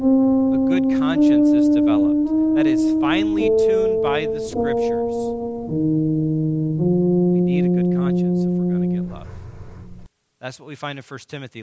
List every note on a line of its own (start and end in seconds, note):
0.00 1.13 C4
1.13 2.24 D4
2.24 3.38 D#4
3.38 4.51 A3
4.54 5.68 A#3
5.68 6.78 D#3
6.78 9.05 F3